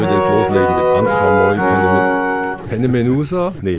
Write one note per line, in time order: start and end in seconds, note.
0.00 0.51 F#3
0.00 1.03 F#4
0.00 0.51 A#4
0.00 0.49 C#5
0.49 1.02 B3
0.49 1.54 B4
0.49 1.01 D#5
1.04 1.56 G#3
1.04 1.56 G#4
1.04 1.55 F5
1.55 2.60 F#3
1.55 2.58 C#4
1.55 2.58 A#4
1.55 2.58 F#5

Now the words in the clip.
wird jetzt loslegen mit Antramoi Penemenusa? Nee,